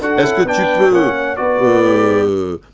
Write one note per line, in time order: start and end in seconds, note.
0.00 0.23 D4
0.00 0.22 F#4
0.00 0.44 A4
0.00 0.47 F#5
0.22 0.43 C#4
0.22 0.45 E4
0.43 0.89 B3
0.43 0.91 D4
0.43 0.90 B4
0.43 0.93 G5
0.91 1.37 A#3
0.91 1.36 C#4
0.91 1.37 C#5
0.91 1.36 F#5
1.36 2.29 B3
1.36 1.82 F#4
1.36 2.29 B4
1.36 2.27 D5
1.85 2.29 G4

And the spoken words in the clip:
Est-ce que tu peux... Euh,